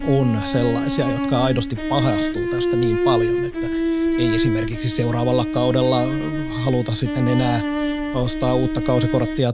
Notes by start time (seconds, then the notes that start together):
0.00 C#4
1.77 D#4
2.34 F4
3.53 E4
4.72 D#4
7.03 D4
8.26 D#4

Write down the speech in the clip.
on sellaisia, jotka aidosti pahastuu tästä niin paljon, että ei esimerkiksi seuraavalla kaudella haluta sitten enää ostaa uutta kausikorttia